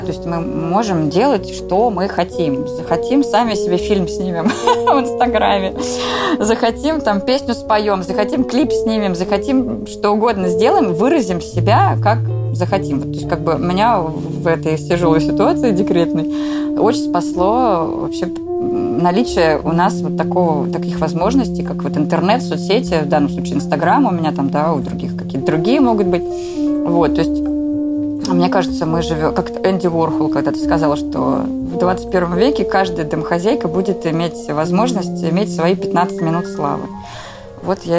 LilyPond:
\new Staff \with { instrumentName = "tuba" } { \time 4/4 \tempo 4 = 52 fis2 b8 ais8 gis4 | ais4 b4 cis'4 b8 a8 | gis4 a4 a,4 d4~ | d4 d'2 e'4 |
f'4 f2.~ | f2 f'4 d'4~ | d'8 c'8 ais4 dis'8 d'8 c'8 ais8 | a4 ais4 f4 g4 | }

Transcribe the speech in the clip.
то есть мы можем делать, что мы хотим. Захотим, сами себе фильм снимем в Инстаграме, захотим, там, песню споем, захотим, клип снимем, захотим, что угодно сделаем, выразим себя, как захотим. То есть, как бы меня в этой тяжелой ситуации декретной очень спасло вообще наличие у нас вот такого, таких возможностей, как вот интернет, соцсети, в данном случае Инстаграм у меня там, да, у других какие-то другие могут быть. Вот, то есть мне кажется, мы живем, как Энди Уорхол когда-то сказал, что в 21 веке каждая домохозяйка будет иметь возможность иметь свои 15 минут славы. Вот я